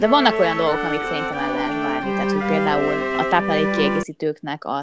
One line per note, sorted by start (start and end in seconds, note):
0.00 0.67 A3
0.00 1.35 A4
0.00 0.68 C#5
0.00 0.68 E5
0.67 1.01 D4
0.67 2.02 D5
0.67 1.34 F#5
1.03 1.33 C4
1.33 1.67 B3
1.33 2.03 D4
1.33 2.35 G5
1.68 2.02 A3
2.02 2.70 G3
2.02 3.71 G4
2.02 2.35 C5
2.35 2.67 B4
2.35 2.71 F5
2.67 3.36 C4
2.67 3.35 C5
2.67 3.37 E5
3.36 4.03 G3
3.36 4.03 B4
3.36 4.03 D5
3.71 4.03 F4